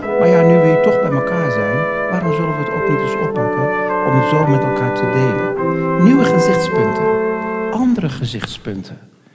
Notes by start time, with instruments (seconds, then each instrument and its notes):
0.00 tuba G#3, trombone B3, horn B4, trumpet E5
1.10 trombone E4, trumpet D5
2.22 tuba A3, horn A4, trumpet C5
2.78 tuba G3
3.33 tuba F#3, trombone D4, trumpet D5
3.89 trumpet C5
4.45 tuba G3, horn G4, trumpet B4
5.00 tuba F#3
5.56 tuba E3, trombone C4, trumpet C5
6.14 trombone B3
6.67 tuba F#3, trombone A3, horn A4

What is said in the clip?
Maar ja, nu we hier toch bij elkaar zijn, waarom zullen we het ook niet eens oppakken om het zo met elkaar te delen? Nieuwe gezichtspunten, andere gezichtspunten.